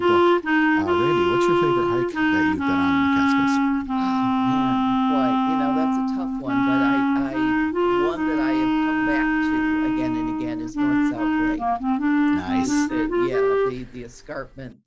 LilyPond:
\new Staff \with { instrumentName = "clarinet" } { \time 4/4 \tempo 4 = 140 f'4 dis'4 f'2~ | f'4 dis'4 cis'2~ | cis'4 c'2.~ | c'2. cis'4~ |
cis'4 dis'4 f'4 dis'4~ | dis'1~ | dis'4 d'4 dis'4 ais8 c'8 | d'4 c'8 d'8 dis'8 f'8 g'4 | }